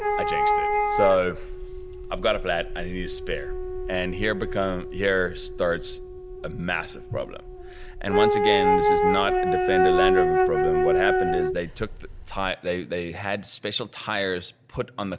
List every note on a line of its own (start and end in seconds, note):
0.00 1.14 G#4
1.14 8.07 F#4
8.08 9.23 G#4
9.23 11.54 F#4